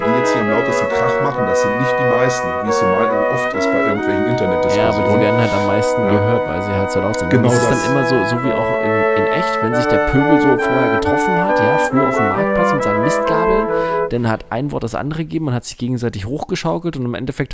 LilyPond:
<<
  \new Staff \with { instrumentName = "trumpet" } { \time 4/4 \tempo 4 = 136 e''2. dis''4~ | dis''2 cis''4 dis''4 | e''4 fis''2.~ | fis''1~ |
fis''4 gis''2 e''4~ | e''2 fis''2 | g''4 fis''4 g''4 e''4 | d''4 e''8 d''8 c''4 b'4 | }
  \new Staff \with { instrumentName = "horn" } { \time 4/4 b'4 cis''2 b'4~ | b'2 cis''4. b'8 | ais'8 gis'8 fis'4 b'2~ | b'1~ |
b'2. cis''4~ | cis''2 d''4 a'4~ | a'2 b'4 g'8 a'8 | b'2~ b'8 a'4 gis'8 | }
  \new Staff \with { instrumentName = "trombone" } { \time 4/4 gis'2 fis'2~ | fis'1 | e'4 dis'2.~ | dis'1~ |
dis'4 e'2. | a'2. d'4 | e'4 d'2 e'8 fis'8 | g'8 f'8 e'2. | }
  \new Staff \with { instrumentName = "bassoon" } { \time 4/4 e'8 dis'8 cis'8 b8 ais4 b4~ | b2 ais4 b4 | cis'4 dis'4 b2~ | b1~ |
b4 e2 a4~ | a2 d4 d'4 | cis'4 d'4 b4 c'4 | g4 gis4 a4 e4 | }
>>